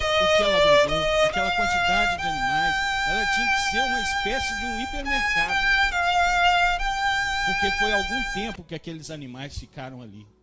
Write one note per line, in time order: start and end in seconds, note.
0.00 0.43 D#5
0.43 0.86 D5
0.88 1.32 D#5
1.32 2.18 F5
2.18 5.02 G5
5.05 5.48 G#5
5.48 5.91 G5
5.91 6.79 F5
6.79 8.54 G5